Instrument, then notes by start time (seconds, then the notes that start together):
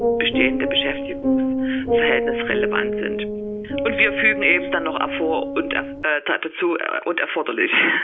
tuba
0.00 A#3
0.33 C4
0.61 C#4
1.23 C4
1.87 A#3
2.49 G#3
3.70 C#4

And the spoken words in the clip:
bestehende Beschäftigungsverhältnis relevant sind. Und wir fügen eben dann noch ervor und äh, dazu äh, und erforderlich.